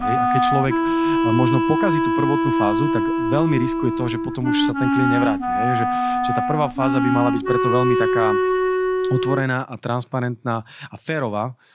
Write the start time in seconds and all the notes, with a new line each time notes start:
0.00 B3
0.67 E4
4.40 D4
4.71 C#4
5.38 B3
6.74 C#4
7.42 F#4